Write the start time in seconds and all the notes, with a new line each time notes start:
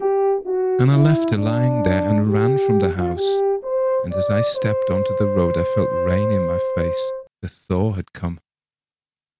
0.00 G4
0.45 F#4
0.91 E4
1.36 D4
2.26 G4
2.97 F4
3.15 G4
3.62 C5
4.10 D5
4.54 C5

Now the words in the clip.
And I left her lying there and ran from the house. And as I stepped onto the road, I felt rain in my face. The thaw had come.